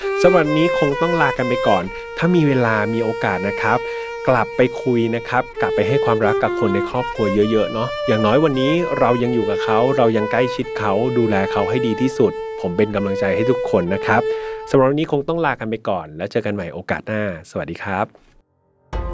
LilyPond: \new Staff \with { instrumentName = "violin" } { \time 4/4 \tempo 4 = 130 g'4 c''4 b'4 c''4 | ais'1~ | ais'1 | a'4. g'8 f'4 ais'8 c''8 |
d''2~ d''8 c''8 b'4 | a'2 b'4 a'4~ | a'1 | b'2 a'2 | }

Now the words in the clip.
สำหรับวันนี้คงต้องลากันไปก่อนถ้ามีเวลามีโอกาสนะครับกลับไปคุยนะครับ กลับไปให้ความรักกับคนในครอบครัวเยอะๆเนาะอย่างน้อยวันนี้เรายังอยู่กับเขา เรายังใกล้ชิดเขาดูแลเขาให้ดีที่สุดผมเป็นกำลังใจให้ทุกคนนะครับสำหรับวันนี้คงต้องลากันไปก่อน แล้วเจอกันใหม่โอกาสหน้า สวัสดีครับ